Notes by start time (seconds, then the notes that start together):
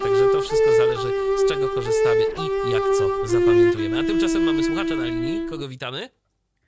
0.00 G4
0.49 A4
0.95 G4
1.85 A4
2.36 G4
3.29 F4
3.76 E4